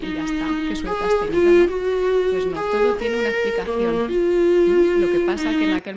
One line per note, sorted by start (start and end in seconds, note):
0.02 0.86 D#4
0.86 1.29 G#4
1.33 1.68 F4
1.68 2.53 F#4
2.55 2.98 G#4
2.99 3.64 A#4
3.66 4.08 A#3
4.08 5.36 F4
5.36 5.79 D#4